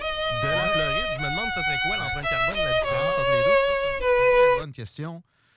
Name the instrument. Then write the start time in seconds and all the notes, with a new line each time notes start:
violin
0.00 D#5
1.18 F#5
2.23 E5
2.54 D#5
2.83 C#5
4.00 B4